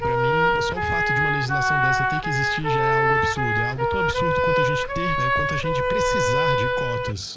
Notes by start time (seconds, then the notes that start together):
0.00 A#4
0.75 G#4
1.48 F#4
2.23 G#4
2.64 A4
3.35 G#4
3.78 A#4
4.14 B4
4.88 C#5
5.62 B4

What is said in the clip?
Pra mim, só o fato de uma legislação dessa ter que existir já é algo absurdo. É algo tão absurdo quanto a gente ter, é, quanto a gente precisar de cotas